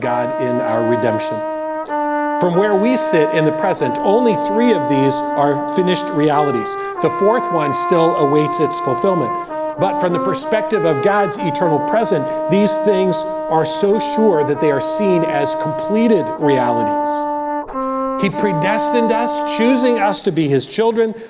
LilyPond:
\new Staff \with { instrumentName = "trombone" } { \time 4/4 \tempo 4 = 95 dis'2. d'4 | dis'2 d'2~ | d'2 g'4 f'4~ | f'2. dis'8 d'8 |
c'8 dis'8 gis'4 d'4 dis'4~ | dis'2 d'4 dis'4~ | dis'2 d'2 | c'4 d'2. | }